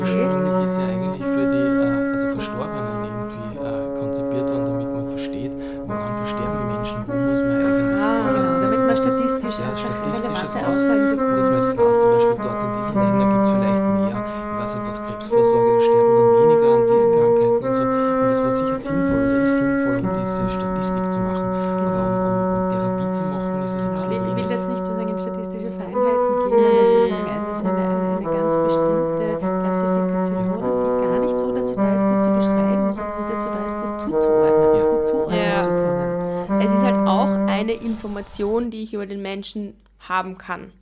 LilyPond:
\new Staff \with { instrumentName = "bassoon" } { \time 4/4 \tempo 4 = 51 fis4 cis'4 gis4 cis4~ | cis4 gis4 cis'4 c'4 | gis4 cis'8 c'8 ais8 gis8 g4 | gis4 ais2 c'4 |
cis'4 fis2.~ | fis2 b8 ais8 gis8 fis8 | e4 fis4 b,4 g4 | gis4 dis4 f4 g4 | }